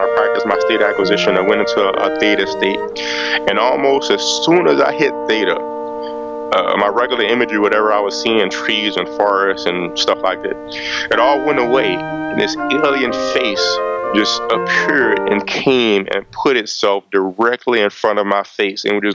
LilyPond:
<<
  \new Staff \with { instrumentName = "trumpet" } { \time 4/4 \tempo 4 = 124 f''1 | g''4 ais''4 f''2~ | f''1~ | f''1~ |
f''1~ | f''2. g''4~ | g''2 f''4 dis''4 | f''8 dis''8 d''4 c''4 ais'4 | }
  \new Staff \with { instrumentName = "horn" } { \time 4/4 d''4 c''8 d''8 dis''4 d''4 | dis''4 ais'2.~ | ais'1~ | ais'1~ |
ais'1~ | ais'1~ | ais'2. c''4~ | c''4. ais'4 a'8 g'4 | }
  \new Staff \with { instrumentName = "trombone" } { \time 4/4 ais'4 c''4 ais'8 a'8 ais'4~ | ais'4 dis'4 d'2~ | d'1~ | d'1~ |
d'1~ | d'2. dis'4~ | dis'2 f'4 g'4 | f'2~ f'8 dis'8 d'4 | }
  \new Staff \with { instrumentName = "tuba" } { \time 4/4 ais4 a4 f4 ais4 | dis'4 g8 gis8 ais2~ | ais1~ | ais1~ |
ais1~ | ais2. dis'4 | dis4 dis'4 d'4 c'8 ais8 | a4 ais4 f4 g4 | }
>>